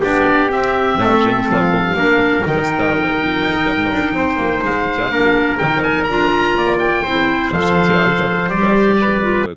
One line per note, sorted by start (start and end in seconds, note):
0.00 0.51 B3
0.00 0.48 D4
0.00 0.97 G4
0.00 0.51 D5
0.48 1.94 C4
0.48 0.99 C4
0.48 1.48 E5
1.00 1.48 A3
1.00 1.97 A4
1.48 1.93 F3
1.48 2.46 F5
1.93 2.42 A#3
1.93 2.44 D4
1.93 4.15 A#4
2.46 3.42 D#3
2.46 5.10 D#4
2.46 4.64 G5
3.42 3.91 D#4
3.92 4.13 D4
4.13 4.36 C4
4.13 5.12 C5
4.36 4.60 A#3
4.62 5.09 G#3
4.62 5.58 F5
5.09 5.58 A#3
5.09 5.58 D4
5.09 6.57 A#4
5.58 6.09 D#3
5.58 6.08 D#4
5.58 5.82 G5
5.83 6.03 G#5
6.03 6.55 D4
6.03 7.05 F4
6.03 6.76 A#5
6.55 7.04 A#3
6.55 7.03 D5
6.79 7.51 G5
7.03 7.52 C4
7.03 7.54 E4
7.03 8.96 C5
7.52 8.48 F3
7.52 8.51 A4
7.52 8.49 F5
8.48 9.45 G3
8.48 9.22 G4
8.48 9.46 D5
9.01 9.46 B4
9.22 9.46 F4